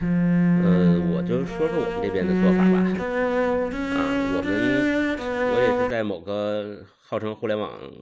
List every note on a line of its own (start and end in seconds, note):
0.00 1.47 F3
1.47 2.20 A#3
2.20 2.95 F#3
2.98 3.72 B3
3.72 4.43 C#4
4.43 5.18 D4
5.18 5.91 B3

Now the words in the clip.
呃，我就说说我们这边的做法吧。啊，我们我也是在某个号称互联网